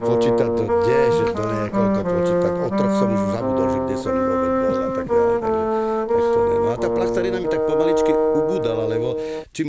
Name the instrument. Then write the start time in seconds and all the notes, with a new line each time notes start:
bassoon
0.00 A#2
0.67 A#3
1.33 G#3
1.72 G3
2.03 F3
2.69 G3
3.37 C3
4.04 C4
5.08 A#3
5.40 A3
6.07 A#3
6.76 A#2
7.42 D#3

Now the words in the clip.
počítať do kde, že do niekoľko počítať, o troch som už zabudol, že kde som vôbec bol a tak ďalej, takže tak to ne. No a tá plachtarina mi tak pomaličky ubúdala, lebo čím